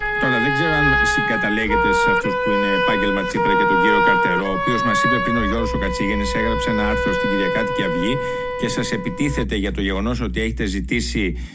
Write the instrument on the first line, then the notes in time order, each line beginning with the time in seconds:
oboe
0.00 G#4
1.68 A#4
2.22 B4
3.35 A#4
4.43 C#5
5.57 B4